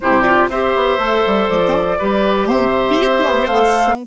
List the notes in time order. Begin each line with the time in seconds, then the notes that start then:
0.00 C3 E4 G4 C5
0.22 F4 D5
0.49 C4 G4 C5 E5
0.75 B3
0.98 A3 A4
1.26 G3
1.48 F3 D5
1.98 G3 G4 B4
2.48 C3 C5 E5
2.98 C4
3.25 B3
3.46 A3 A4 F5